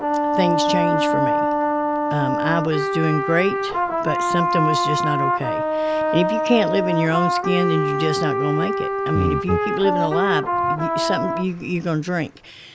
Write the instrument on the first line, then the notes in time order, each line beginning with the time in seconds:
trombone
0.00 D4
2.70 G4
3.73 F4
3.89 E4
4.06 F4
5.41 D#4
7.11 F4
7.43 G4
9.47 G#4
9.82 D4
10.10 G4
10.45 F4
10.78 E4